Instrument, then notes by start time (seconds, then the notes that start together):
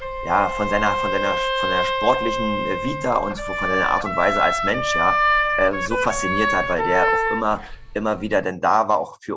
oboe
0.00 C5
3.36 D5
4.04 E5
4.72 D5
5.71 C#5
5.90 B4
6.09 C#5
6.77 A4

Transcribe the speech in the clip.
ja, von seiner, von seiner, von der sportlichen äh, Vita und von seiner Art und Weise als Mensch, ja, äh, so fasziniert hat, weil der auch immer, immer wieder denn da war, auch für